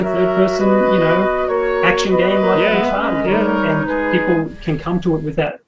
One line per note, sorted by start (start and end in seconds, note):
0.00 0.60 F#3
0.00 2.68 F#4
0.00 0.58 A#4
0.00 0.59 E5
0.58 1.47 B3
0.58 1.48 B4
0.58 1.48 D#5
1.47 2.07 A#3
1.47 2.07 C#5
2.08 2.39 B3
2.08 3.25 B4
2.08 2.68 D#5
2.40 2.67 A#3
2.67 3.27 G#3
2.67 2.97 B3
2.67 2.97 E5
2.97 3.27 C#4
2.97 3.27 D#5
3.25 3.86 G3
3.25 4.47 D#4
3.25 3.84 A#4
3.25 3.85 C#5
3.85 4.45 G#3
3.85 4.47 G#4
3.85 4.45 B4